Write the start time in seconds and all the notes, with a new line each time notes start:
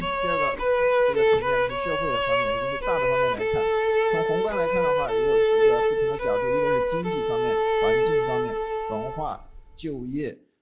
0.00 C#5
0.58 B4
1.14 A4
1.41 B4
1.69 C#5
2.81 B4
3.38 A4
4.51 B4
5.07 A4
6.19 B4
7.02 A4